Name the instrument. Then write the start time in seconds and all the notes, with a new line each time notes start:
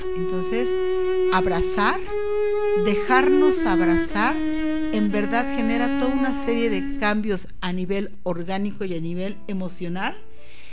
viola
0.00 F#4
2.06 G#4
3.07 F#4
3.56 E4
4.10 D#4
5.09 C#4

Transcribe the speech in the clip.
Entonces, abrazar, dejarnos abrazar, en verdad genera toda una serie de cambios a nivel orgánico y a nivel emocional.